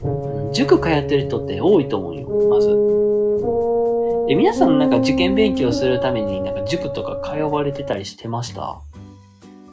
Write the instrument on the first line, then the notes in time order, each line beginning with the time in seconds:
tuba
0.03 C#3
2.27 G#3
3.43 A#3
4.55 C4
5.69 C#4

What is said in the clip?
塾通ってる人って多いと思うよ、まず。え、皆さんなんか受験勉強するためになんか塾とか通われてたりしてました？